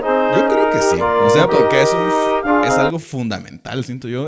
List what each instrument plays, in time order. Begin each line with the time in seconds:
0.00 trombone D#4, saxophone G#4, clarinet C5
0.06 bassoon C4
0.29 bassoon C#4
0.48 bassoon D#4, clarinet A#4
0.75 saxophone G4
0.97 bassoon A#3, trombone F4, saxophone A#4, clarinet D5
1.47 bassoon D#3, trombone G4, clarinet D#5
1.98 bassoon D#4
2.42 bassoon D4, trombone F4, saxophone G#4, clarinet F5
2.67 bassoon C4, trombone D#4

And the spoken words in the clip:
yo creo que sí. Un o sea, punto. porque es un es algo fundamental, siento yo.